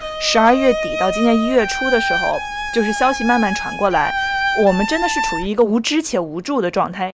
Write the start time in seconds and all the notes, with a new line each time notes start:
0.00 D#5
1.58 G5
2.32 G#5
3.90 G5
4.66 A5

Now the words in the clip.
十二月底到今年一月初的时候，就是消息慢慢传过来，我们真的是处于一个无知且无助的状态。